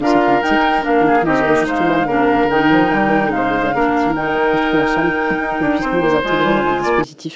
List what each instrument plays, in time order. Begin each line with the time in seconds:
0.00 bassoon D4, clarinet F4, oboe A#4, flute F5
0.42 clarinet D#4, bassoon D#4, flute G5
0.80 bassoon A#3, clarinet D4, flute F5
1.07 oboe G#4
1.24 bassoon C4, clarinet D#4, oboe G4, flute D#5
1.46 bassoon A#3
1.66 bassoon G#3, oboe C5, flute F5
2.06 bassoon A#3, clarinet D4, oboe A#4
2.50 bassoon D#3, clarinet D#4, flute G5
2.70 bassoon F3
2.92 bassoon G3
3.30 bassoon G#3, oboe C5, flute F5
3.73 bassoon A#3, clarinet D4, oboe A#4
4.14 bassoon D#3, clarinet D#4, flute G5
5.38 bassoon D#4
5.61 bassoon D4
5.80 bassoon C4, oboe C5
6.00 bassoon A#3
6.23 bassoon G#3, clarinet F4, flute G#5
6.43 bassoon G3
6.64 bassoon G#3
6.82 bassoon A#3, oboe D5